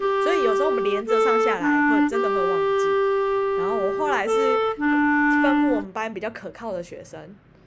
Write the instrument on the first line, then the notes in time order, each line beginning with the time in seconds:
clarinet
0.00 G4
1.05 A4
1.58 D4
2.10 G4
4.23 A4
4.77 D4